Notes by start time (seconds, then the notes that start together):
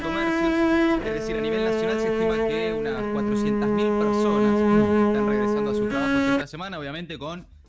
0.00 E4
1.03 A3
2.96 G#3
5.91 C#4